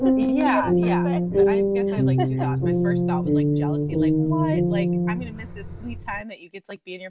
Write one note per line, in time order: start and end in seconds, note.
0.00 0.65 C4
0.65 1.30 F3
1.33 1.96 G3
1.96 2.61 C3
2.62 3.24 F3
3.24 3.89 D3
3.91 4.52 D#3
4.52 5.16 F3